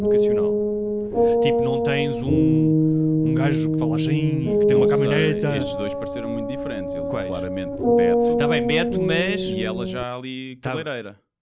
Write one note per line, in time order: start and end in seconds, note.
0.00 1.11 G#3
1.14 2.25 A#3
2.27 4.45 D#3
4.45 5.56 G#3
5.56 7.78 C#4
7.82 8.90 A#3
8.90 10.02 F#3